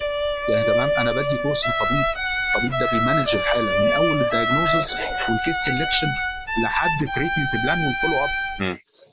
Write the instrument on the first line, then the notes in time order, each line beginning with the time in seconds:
violin
0.00 D5
1.61 E5
2.15 F#5
2.71 E5
3.25 D5
4.30 E5
4.88 F#5
6.46 A5
7.06 G5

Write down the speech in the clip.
يعني تمام؟ أنا بدي course لطبيب. الطبيب ده بي manage الحالة من أول ال diagnosis وال case selection لحد treatment plan وال follow up.